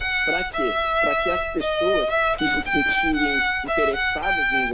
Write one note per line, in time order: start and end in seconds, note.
0.00 0.51 F#5
0.53 1.58 E5
1.60 2.09 D#5
2.09 2.36 E5
2.38 2.64 F#5
2.65 3.13 G5
3.13 3.65 F#5
3.67 3.93 E5
3.93 4.19 F#5
4.22 4.72 G5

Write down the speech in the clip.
para quê? Para que as pessoas que se sentirem interessadas nos